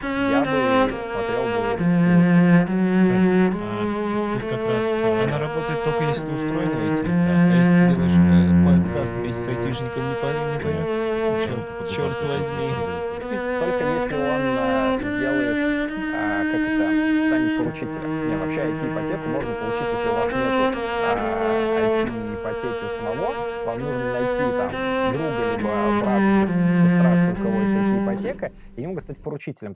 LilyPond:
\new Staff \with { instrumentName = "cello" } { \time 4/4 \tempo 4 = 68 cis'8 c'8 ais4 f4 fis4 | gis4 a4 ais4 dis4 | f4 f,4 ais,4 ais4 | a4 ais2 b4 |
c'4 d'4 dis'2 | dis2 ais4 c'8 ais8 | a4 ais2 b4 | c'8 ais8 gis8 g8 f4 g4 | }